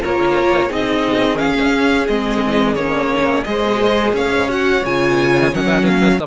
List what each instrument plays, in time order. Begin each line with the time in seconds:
0.00 cello A#3, viola F4, violin A#4 C#5
0.68 cello C4, viola D#4, violin G#4 D#5
1.37 viola C#4, cello C#4, violin F5
2.07 cello G#3, viola C4, violin D#5
2.74 cello A#3, viola C#4, violin C#5
3.43 cello G#3, viola G#4, violin C5 D#5
4.13 cello C#4, violin C#5 F5
4.48 viola F#4, violin F#5
4.85 cello C#3, viola F4, violin G#5
5.53 cello F#3, viola C#4, violin F#5
5.85 violin F5